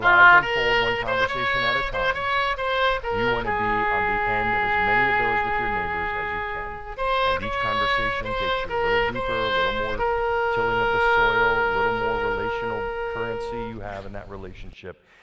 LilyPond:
\new Staff \with { instrumentName = "oboe" } { \time 4/4 \tempo 4 = 140 f'4 ais'4. c''8 cis''4~ | cis''8 c''8 cis''4 c''4 ais'4 | gis'1~ | gis'1~ |
gis'16 c''4 cis''2 c''8.~ | c''16 ais'4 c''2 ais'8.~ | ais'1~ | ais'1 | }